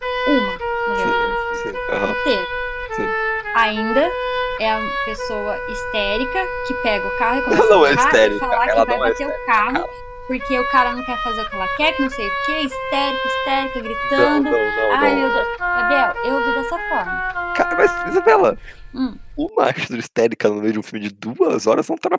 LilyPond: \new Staff \with { instrumentName = "oboe" } { \time 4/4 \tempo 4 = 104 b'4 ais'2 b'4~ | b'4 a'4 gis'8 a'8 b'4 | cis''4 b'2.~ | b'1~ |
b'2 cis''4 dis''4 | cis''8 c''8 cis''4 c''2 | cis''4 gis'4 ais'4 f'4 | ais'4 gis'8 fis'8 f'2 | }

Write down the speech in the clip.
Uma mulher Sim, do filme. sim, aham. Inteiro. Sim. Ainda é a pessoa histérica que pega o carro e começa Ela não a é e histérica, falar ela que vai é bater o carro. cara. Porque o cara não quer fazer o que ela quer, que não sei o que, histérica, histérica, gritando. não, não, Ai, não. meu Deus. Gabriel, eu vi dessa forma. Cara, mas, Isabela, Hum, uma atitude histérica no meio de um filme de duas horas não torna a